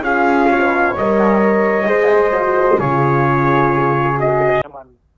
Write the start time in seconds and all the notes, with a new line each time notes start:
0.00 C#4 F4 G#4 F5
0.50 C#5
0.97 G3 A#4 D#5
1.85 G#3 G#4 C5
2.32 F#4
2.78 C#3 F4 G#4 C#5
4.17 F#4 D#5